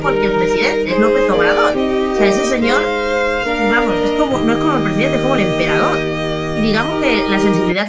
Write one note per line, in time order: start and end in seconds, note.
0.00 0.88 G3
0.00 3.45 D#4
0.00 0.86 A#4
0.00 0.87 A#4
0.87 1.31 G#3
0.87 1.72 G#4
0.87 1.30 C5
1.31 1.73 A#3
1.31 1.75 D5
1.72 2.15 C4
1.72 2.58 G4
1.72 2.61 D#5
2.15 2.58 A#3
2.60 3.42 G#3
2.60 3.45 C5
2.60 3.88 F5
3.42 4.28 A#3
3.42 4.30 D4
3.42 4.31 A#4
3.88 7.72 D#5
4.31 6.88 D#3
4.31 6.89 A#3
4.31 6.89 G4
6.88 7.72 D#4
6.88 7.72 G4
6.88 7.72 A#4